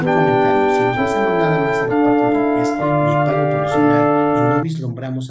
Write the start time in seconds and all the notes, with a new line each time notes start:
0.00 B3 D4 G4 G5
0.95 C#4 E4 A4
1.87 D4 F5
2.32 E4
2.78 D3 F4 D5
3.27 G4
3.70 D4 A4